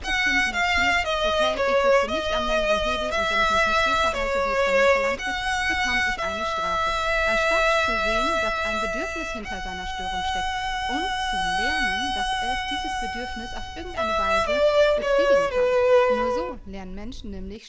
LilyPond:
\new Staff \with { instrumentName = "violin" } { \time 4/4 \tempo 4 = 116 fis''4 f''4 dis''4 cis''4 | dis''2 e''2 | cis''2 fis''2 | e''1~ |
e''2~ e''16 fis''4.~ fis''16~ | fis''1~ | fis''2. e''4 | d''4 cis''4 b'2 | }